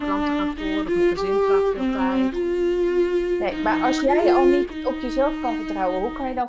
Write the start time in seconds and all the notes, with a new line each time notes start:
0.00 D4
0.57 D#4
0.87 F4
1.16 G4
1.76 C4
2.32 F4
3.51 D#4
4.07 F4
4.69 D#4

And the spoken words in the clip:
klanten gaan voor of mijn gezin vraagt veel tijd. Nee, maar uh, als jij al niet op jezelf kan vertrouwen, hoe kan je dan